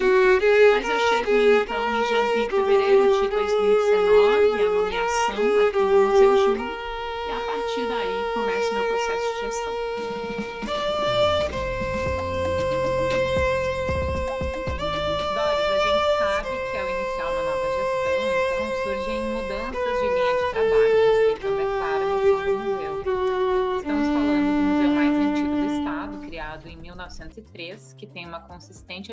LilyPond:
\new Staff \with { instrumentName = "violin" } { \time 4/4 \tempo 4 = 73 fis'8 gis'8 ais'8 gis'8 ais'4 g'4 | gis'2 ais'8 gis'8 g'4 | ais'1~ | ais'4 d''4 c''2~ |
c''2 d''2 | c''1 | b'4 a'4 g'2 | fis'4 d'2. | }